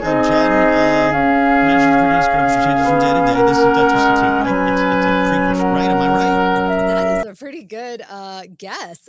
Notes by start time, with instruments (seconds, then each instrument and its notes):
0.00 bassoon C4, clarinet D#4, oboe G#4, flute D#5
1.11 bassoon C#4, clarinet C#4, flute F5
2.83 bassoon B3
3.33 bassoon A#3, oboe A#4, flute F#5
3.92 bassoon G#3
4.42 bassoon F#3, oboe B4, flute G#5
5.58 oboe A#4, flute F#5
6.68 flute E5